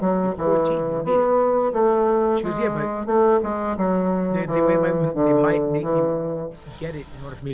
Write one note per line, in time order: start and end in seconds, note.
0.00 0.34 F#3
0.37 1.04 E3
1.04 1.72 B3
1.72 2.40 A3
2.43 3.06 G#3
3.06 3.40 A3
3.42 3.77 G#3
3.77 4.45 F#3
4.46 5.14 E3
5.14 5.81 D3
5.81 6.50 E3